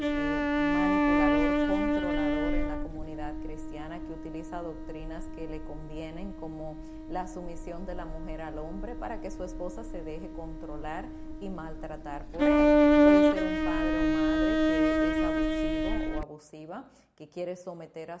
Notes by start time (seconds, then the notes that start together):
0.00 D4
2.85 D#4
12.39 D4
13.35 D#4